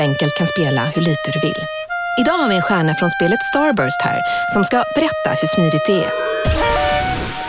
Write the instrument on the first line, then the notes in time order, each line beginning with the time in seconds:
clarinet
0.00 D5
0.93 D#5
1.88 F5
2.81 G5
3.76 F5
4.70 D#5
6.55 D5